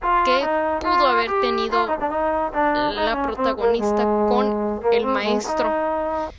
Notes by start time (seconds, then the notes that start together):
0.02 F4
0.41 D#4
0.84 F4
1.27 G4
1.71 F4
1.87 D#4
2.00 D4
2.10 D#4
2.53 D4
2.96 D#4
3.12 C#4
3.36 C4
3.59 A#3
3.78 G#3
4.81 A#3
5.02 C4
5.21 G#3
5.47 D#4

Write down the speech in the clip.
que pudo haber tenido la protagonista con el maestro.